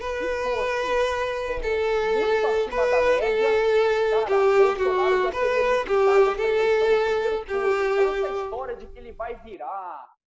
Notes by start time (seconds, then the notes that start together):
0.00 B4
1.62 A4
2.71 B4
3.20 A4
4.28 G4
4.78 F#4
5.32 B4
5.87 G4
6.37 A4
7.48 G4